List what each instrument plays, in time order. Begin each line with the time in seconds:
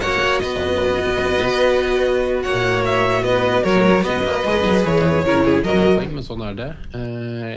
0.00 cello A#3, viola F#4, violin C#5 F#5
0.38 cello B3, violin B4 D#5
2.42 cello A#3, violin C#5 F#5
2.85 violin E5
3.22 cello B3, violin B4 D#5
3.63 cello F#3, violin A#4 C#5
4.03 cello B3, violin B4 D#5
4.23 cello A#3
4.44 cello G#3, viola G#4
4.63 cello F#3
4.84 cello E3, violin C#5
5.24 cello C#3, viola E4, violin A#4
5.44 violin G#4
5.63 cello F#3, viola F#4, violin A#4 D#5